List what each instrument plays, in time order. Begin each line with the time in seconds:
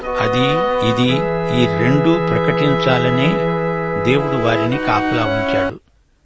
0.00 cello B3, trombone F#4, horn B4, oboe D#5
1.08 cello E3, trombone G#4, oboe E5
4.20 cello E4
4.70 cello D#4, trombone F#4, oboe F#5
5.21 cello C#4, trombone E4, horn C#5